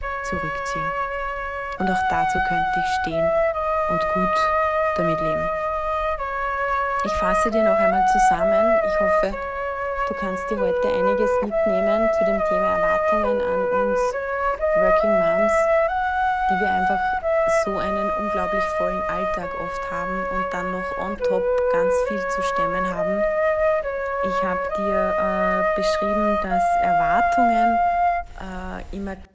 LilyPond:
\new Staff \with { instrumentName = "flute" } { \time 4/4 \tempo 4 = 68 cis''2 fis''4. e''8 | dis''2. cis''4 | dis''8 e''8 fis''8 e''8 dis''8 cis''4. | b'4 e''4 dis''4 b'4 |
cis''8 dis''8 e''4 fis''4. e''8 | dis''2 cis''2 | b'4 cis''4 dis''4 cis''4 | dis''2 f''2 | }